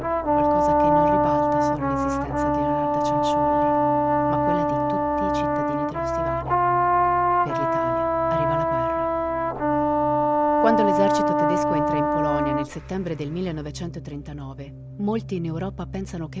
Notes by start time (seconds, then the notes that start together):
0.00 E4
0.24 D4
1.77 C#4
2.31 D4
5.93 E4
6.49 F4
7.48 E4
9.58 D4